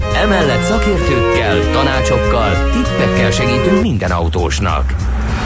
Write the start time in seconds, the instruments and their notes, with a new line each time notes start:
0.00 cello G#3, viola G#4, violin C5 D#5
0.24 cello G3
0.47 cello F3, violin F5
0.72 cello G#3
0.96 cello A#3, viola F4, violin C#5
1.19 violin A#4
1.42 cello C4, viola D#4, violin G#4 D#5
1.67 violin A#4
1.89 cello G#3, viola G#4, violin C5
2.39 cello C#4, violin C#5 F5
2.66 violin D#5
2.88 cello F#3, viola A#4
3.36 cello G#3, viola G#4, violin C5
3.59 viola F#4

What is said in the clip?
Emellett szakértőkkel, tanácsokkal, tippekkel segítünk minden autósnak.